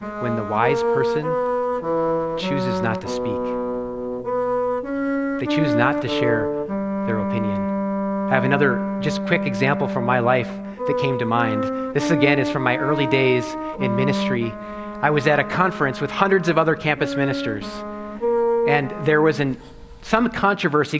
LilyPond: \new Staff \with { instrumentName = "bassoon" } { \time 4/4 \tempo 4 = 99 gis4 ais4 b4 e4 | fis4 b,2 b4 | cis'4 d'4 d4 g4~ | g1~ |
g4.~ g16 b4 c'4 d'16~ | d'8. dis'2 g4 gis16~ | gis1 | cis'4 gis4 ais4 gis4 | }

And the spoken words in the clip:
when the wise person chooses not to speak. They choose not to share their opinion. I have another just quick example from my life that came to mind. This again is from my early days in ministry. I was at a conference with hundreds of other campus ministers, and there was an, some controversy